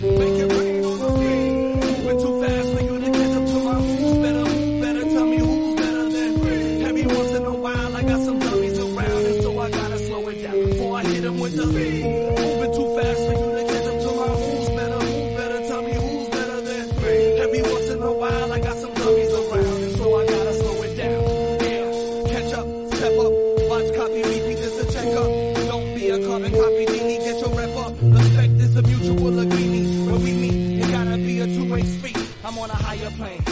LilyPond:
\new Staff \with { instrumentName = "tuba" } { \time 4/4 \tempo 4 = 60 g4 c'4 b4 c'4 | d'4 dis'2 b4 | c'8 g8 gis4. g8 f8 dis8 | ais1~ |
ais4 a4 ais4 a8 g8 | a4 ais2 a4~ | a4 ais4 g8 a8 ais4 | ais,4 f2. | }